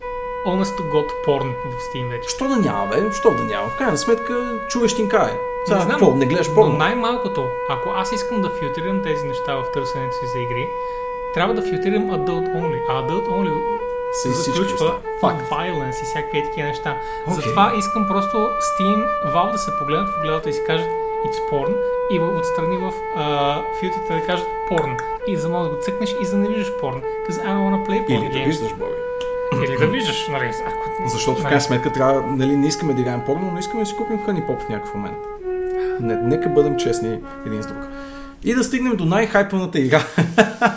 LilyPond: \new Staff \with { instrumentName = "flute" } { \time 4/4 \tempo 4 = 50 b'2 cis''2 | b'1~ | b'4. fis'4 ais'4 b'8~ | b'8 a'2 d''4.~ |
d''4 a'4 b'4 a'4~ | a'4 b'4. a'4. | b'4 a'2 gis'4~ | gis'4. fis'8 f'4 cis'4 | }